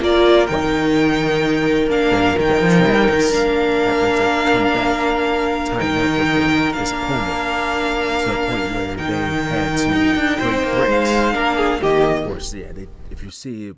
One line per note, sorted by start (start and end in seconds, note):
0.00 0.47 A#3
0.00 0.47 F4
0.00 10.39 A#4
0.00 0.47 D5
0.47 1.87 D#3
0.47 1.89 D#4
0.47 1.88 G5
1.87 2.34 A#3
1.87 2.36 D4
1.87 2.38 F5
2.36 2.61 D#3
2.36 3.30 D#4
2.36 3.33 G5
2.61 2.85 F3
2.85 3.08 G3
3.09 3.30 D#3
3.30 5.78 A#3
3.30 5.78 D4
3.30 5.79 F5
5.78 6.74 D#3
5.78 6.72 D#4
5.78 6.72 G5
6.72 8.99 A#3
6.72 8.96 D4
6.72 8.97 F5
8.96 9.92 D#3
8.96 11.33 D#4
8.96 10.86 G5
9.92 10.15 D#4
10.15 10.38 D4
10.39 10.63 C4
10.39 11.33 C5
10.63 10.86 A#3
10.87 11.34 G#3
10.87 11.82 F5
11.33 11.81 A#3
11.33 11.80 D4
11.33 11.56 A#4
11.56 11.80 G#4
11.80 12.30 D#3
11.80 12.30 A#3
11.80 12.28 G4
11.80 12.29 D#5